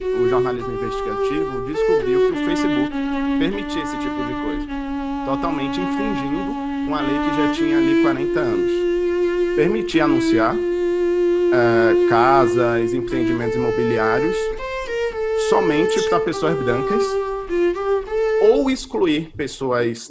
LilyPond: \new Staff \with { instrumentName = "viola" } { \time 4/4 \tempo 4 = 103 fis'4 g'2 a'8 fis'8 | d'4 cis'4 d'2 | cis'1 | d'4 e'4 f'2~ |
f'4 e'4 f'2~ | f'2~ f'8 e'8 a'4~ | a'4 c''8 ais'8 a'2 | g'2 f'8 g'8 a'4 | }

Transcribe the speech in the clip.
o jornalismo investigativo descobriu que o Facebook permitia esse tipo de coisa, totalmente infringindo uma lei que já tinha ali 40 anos. Permitia anunciar uh, casas, empreendimentos imobiliários somente para pessoas brancas ou excluir pessoas